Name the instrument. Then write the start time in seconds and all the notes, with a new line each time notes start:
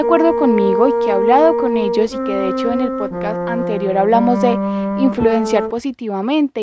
bassoon
0.00 A#3
2.09 C4
3.10 F3
4.11 G3
5.17 A3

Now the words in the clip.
acuerdo conmigo y que he hablado con ellos y que de hecho en el podcast anterior hablamos de influenciar positivamente